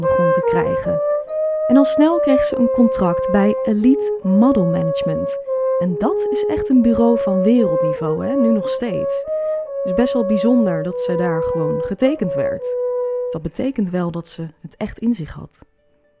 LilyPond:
\new Staff \with { instrumentName = "horn" } { \time 4/4 \tempo 4 = 143 c''4 ais'8 c''8 d''4 dis''4~ | dis''4 d''4 c''2~ | c''4 gis'4 cis''2~ | cis''4 c''4 gis'2 |
cis''2 c''4 ais'8 cis''8~ | cis''8 c''8 cis''4 dis''4 cis''4~ | cis''2 b'2~ | b'8 cis''16 dis''16 cis''4 b'2 | }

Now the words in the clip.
de grond te krijgen. En al snel kreeg ze een contract bij Elite Model Management. En dat is echt een bureau van wereldniveau, hè? nu nog steeds. Dus best wel bijzonder dat ze daar gewoon getekend werd. Dus dat betekent wel dat ze het echt in zich had.